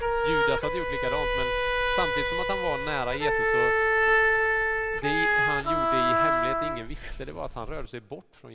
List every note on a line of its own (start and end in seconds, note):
0.00 0.61 A#4
0.61 3.19 B4
3.20 5.02 A4
5.02 5.63 G#4
5.64 6.86 E4